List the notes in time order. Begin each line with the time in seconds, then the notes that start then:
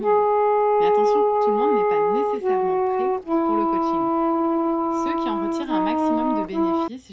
0.00 G#4
2.38 F#4
3.22 E4
5.65 D#4
6.49 E4